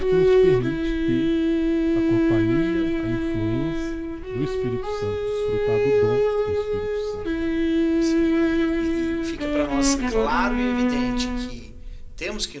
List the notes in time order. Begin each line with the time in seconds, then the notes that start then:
0.00 F#4
0.61 E4
4.23 F#4
4.82 G#4
7.25 E4
9.39 D4
9.69 C#4
10.00 B3
10.12 A3
10.30 B3